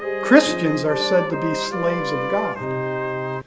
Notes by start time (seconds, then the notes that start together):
0.00 G3 G#4 C5 D#5
0.46 F3
0.85 G3 D4 D5
1.32 D#4 C5
1.70 F4 B4 D5
2.55 C3 D#4 G4 C5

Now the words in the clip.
Christians are said to be slaves of God.